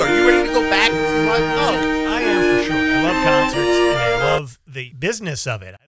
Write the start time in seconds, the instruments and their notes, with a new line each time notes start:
0.00 cello D4, violin A#4 F5
0.07 viola F4
0.44 viola D#4, cello D#4, violin G5
0.92 cello D#3
1.78 cello D#4
2.19 cello D4, viola F4, violin G#5
2.64 cello D#4, viola D#4, violin G5
3.07 cello C4, violin C5 A5
3.52 cello A#3, viola F4, violin D5 A#5
3.95 viola A#4, violin F5
4.19 viola G#4, violin C5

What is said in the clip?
Are you ready to go back and see live music? Oh, I am for sure. I love concerts and I love the business of it.